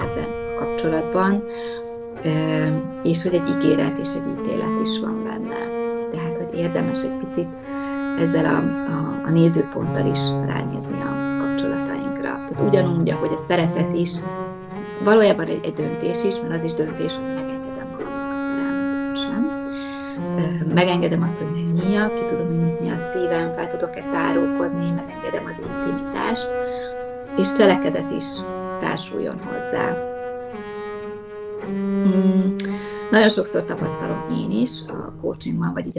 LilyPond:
\new Staff \with { instrumentName = "double bass" } { \time 4/4 \tempo 4 = 55 ais2 c'4 cis'4 | a4 ais4 c'4 cis'4~ | cis'4 cis4 cis'4. cis8 | dis8 f8 fis8 gis4 ais4 c'8~ |
c'8 cis'2 f8 fis8 gis8 | ais4 b4 cis'4 dis'8 cis'8 | b4 cis'4 fis4 b4 | gis4 g4 gis4 dis4 | }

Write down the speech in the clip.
ebben a kapcsolatban, és hogy egy ígéret és egy ítélet is van benne. Tehát, hogy érdemes egy picit ezzel a, a, a nézőponttal is ránézni a, kapcsolatainkra. Tehát ugyanúgy, ahogy a szeretet is, valójában egy, egy döntés is, mert az is döntés, hogy megengedem magamnak a szerelmet, vagy sem. Megengedem azt, hogy megnyíljak, ki tudom nyitni a szívem, fel tudok-e tárulkozni, megengedem az intimitást, és cselekedet is társuljon hozzá. Mm, nagyon sokszor tapasztalom én is a coachingban, vagy így